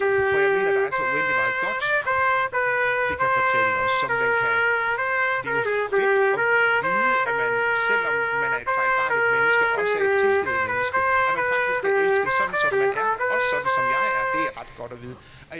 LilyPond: \new Staff \with { instrumentName = "trumpet" } { \time 4/4 \tempo 4 = 132 g'2 c''2 | d''8 c''4 b'4. c''4~ | c''4 ais'2 c''4 | ais'8 gis'8 g'4 ais'4 c''4 |
ais'2. c''4 | ais'4. gis'8 g'4 c''8 b'8 | c''4 b'4 g'4 c''8 d''8 | g'8 a'8 b'4 c''2 | }